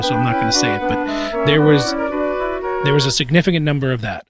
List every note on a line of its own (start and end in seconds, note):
0.00 0.26 B3
0.00 0.26 D4
0.00 1.31 B4
0.00 0.52 G5
0.26 0.53 C#4
0.26 0.51 E4
0.51 0.79 D4
0.51 0.77 F#4
0.51 1.05 F#5
0.78 1.05 B3
0.78 1.30 D4
1.05 1.31 G#3
1.05 1.56 E5
1.31 1.57 A#3
1.31 1.58 C#4
1.31 1.57 C#5
1.56 1.84 B3
1.56 1.82 D4
1.56 1.97 F#4
1.56 2.60 D5
1.82 2.10 C#4
1.82 2.08 E4
1.97 2.10 A#4
2.08 2.36 D4
2.08 3.12 F#4
2.08 2.62 B4
2.39 2.62 E4
2.62 3.14 F#4
2.62 3.14 A#4
2.62 3.14 C#5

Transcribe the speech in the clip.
so I'm not going to say it. But there was there was a significant number of that